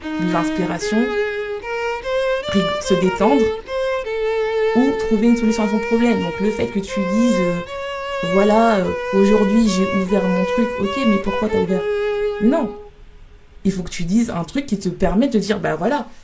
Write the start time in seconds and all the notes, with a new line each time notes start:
0.02 D#4
0.79 G#4
1.61 A#4
2.03 C5
2.42 D5
2.83 C5
3.03 A#4
3.19 A4
3.66 C5
4.04 A4
5.22 A#4
6.87 C5
7.66 C#5
8.83 B4
9.65 C#5
10.08 B4
10.83 C#5
11.25 B4
11.48 A4
11.67 G#4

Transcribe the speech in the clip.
de l'inspiration, se détendre ou trouver une solution à son problème. Donc le fait que tu dises euh, voilà, euh, aujourd'hui j'ai ouvert mon truc, ok, mais pourquoi t'as ouvert? Non. Il faut que tu dises un truc qui te permet de dire, bah voilà,